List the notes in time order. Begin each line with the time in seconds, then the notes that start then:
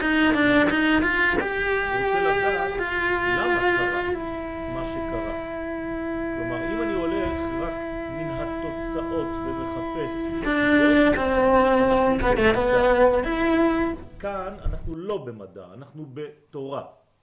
0.00 D#4
0.34 D4
0.69 D#4
1.02 F4
1.40 G4
2.78 F4
4.14 E4
10.45 D4
11.16 C4
12.21 B3
12.36 A3
12.54 B3
13.23 E4